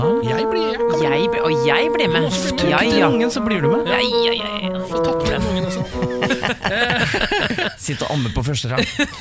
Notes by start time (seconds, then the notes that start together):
0.00 A#3
0.23 A3
0.76 A#3
2.29 F#3
2.56 F3
2.80 D#3
3.34 G#3
3.60 A#3
3.84 B3
4.09 A#3
4.36 G#3
4.60 F#3
4.89 E3
5.34 F#3
5.90 B2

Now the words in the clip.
da, eller? Jeg blir, jeg kan. Jeg, bli, og jeg blir med. også bli med. Ja, til ja. ungen, så blir du med. Ja, ja, ja, ja, Få tatt med den ungen også. Sitte og amme på første rang.